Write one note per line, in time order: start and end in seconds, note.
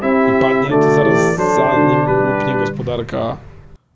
0.00 0.66 C4
0.00 0.68 E4
0.00 0.68 G4
0.00 0.69 E5
0.66 1.00 D3
0.66 1.36 A3
0.66 1.01 F#4
0.66 1.38 D5
1.01 1.36 E3
1.01 1.36 G4
1.36 1.70 F#3
1.36 2.73 D4
1.36 1.69 A4
1.36 2.06 C5
1.69 2.07 D3
1.69 2.03 F#4
2.03 2.76 G3
2.03 2.72 G4
2.03 2.75 B4